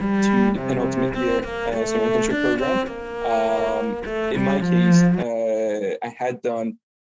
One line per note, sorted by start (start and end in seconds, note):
0.00 0.55 G3
0.55 1.13 C3
1.14 1.43 C4
1.43 1.72 A#3
1.73 2.30 A3
2.30 2.59 D4
2.59 2.86 C4
2.86 4.03 A#3
4.05 4.34 A3
4.36 4.60 G3
4.60 5.18 F3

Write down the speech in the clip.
to the penultimate year uh, summer internship program. Um, in my case, uh, I had done